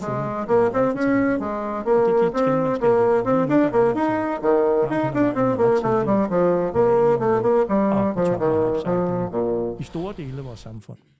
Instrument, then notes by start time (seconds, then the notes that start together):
bassoon
0.00 G#3
0.47 A#3
0.73 C4
0.94 C#4
1.39 G#3
1.84 A#3
2.32 C4
2.80 A#3
3.24 C4
3.48 D4
3.71 A#3
3.94 D#4
4.41 D#3
4.89 D#4
5.14 D4
5.34 C4
5.57 A#3
5.82 A3
6.05 G3
6.29 F3
6.73 A#3
7.19 A3
7.42 A#3
7.68 G3
8.14 F3
8.38 D#3
8.84 F3
9.30 A#2